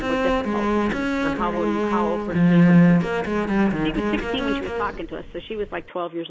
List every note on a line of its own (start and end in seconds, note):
0.00 0.44 C4
0.44 0.90 G#3
0.92 1.36 C#4
1.36 2.29 G#3
2.34 3.01 F3
3.01 3.24 A#3
3.25 3.48 G#3
3.48 3.71 G3
3.71 3.95 D#3
3.95 4.19 G#3
4.19 4.38 A#3
4.38 4.62 C#4
4.65 4.89 A#3